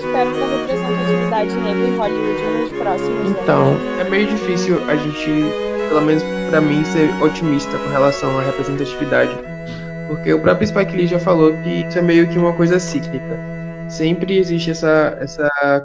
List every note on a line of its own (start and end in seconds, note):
0.00 0.68 D#3
0.00 0.35 B3
0.00 0.68 F#4
0.00 0.33 B4
0.33 0.68 A#3
0.33 0.66 D#5
0.66 1.34 F3
0.66 1.33 G#3
0.66 1.37 G#4
0.66 1.33 C#5
1.33 2.01 F#3
1.33 2.00 C#4
1.33 2.70 F#4
1.33 2.02 A#4
2.02 2.68 D#3
2.02 2.69 D#4
2.02 2.69 B4
2.68 3.36 C#3
2.68 3.37 G#3
2.68 3.37 F4
2.68 4.73 C#5
3.37 3.72 F#3
3.37 3.69 A#3
3.37 5.40 F#4
3.69 4.05 G#3
3.69 4.02 B3
4.07 4.40 A#3
4.07 4.38 C#4
4.38 4.72 F#3
4.38 4.72 A#3
4.72 5.06 B3
4.72 5.09 B3
4.72 5.74 D#5
5.07 5.41 A#3
5.07 5.39 D#4
5.39 6.08 G#3
5.39 6.06 G#4
5.39 6.75 B4
5.78 6.07 E5
6.06 7.43 F#3
6.06 8.08 C#4
6.06 7.42 F#5
6.75 7.42 A#4
7.42 8.08 G#3
7.42 8.09 B4
7.42 8.77 E5
8.08 8.76 A#3
8.08 9.45 F#4
8.08 8.76 C#5
8.76 9.45 B3
8.76 15.49 B4
8.76 9.42 D#5
9.42 15.49 E3
9.42 15.49 G#4
9.42 15.49 E5